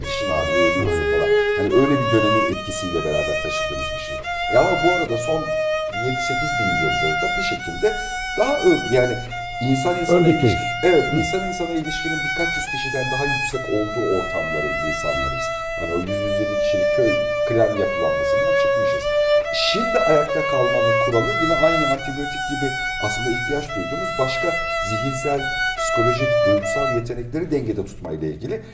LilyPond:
\new Staff \with { instrumentName = "violin" } { \time 4/4 \tempo 4 = 71 cis''4 gis'4 cis''4 dis''4~ | dis''4 f''4 dis''4 f''4~ | f''4 fis''2 f''4~ | f''2 fis''4 gis''4 |
e''2. d''4~ | d''4 cis''4. d''8 e''4 | cis''4 e''4 fis''2 | e''2 fis''8 e''8 d''8 e''8 | }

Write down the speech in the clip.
Dişin ağrıyor, ölüyorsun falan. Hani öyle bir dönemin etkisiyle beraber taşıdığımız bir şey. E ama bu arada son 7-8 bin yıldır da bir şekilde daha ör, yani insan insana Örgütleyiz. Evet, insan insana ilişkinin birkaç yüz kişiden daha yüksek olduğu ortamların insanlarıyız. Hani o 100-150 kişilik köy klan yapılanmasından çıkmışız. Şimdi ayakta kalmanın kuralı yine aynı antibiyotik gibi aslında ihtiyaç duyduğumuz başka zihinsel, psikolojik, duygusal yetenekleri dengede tutmayla ilgili.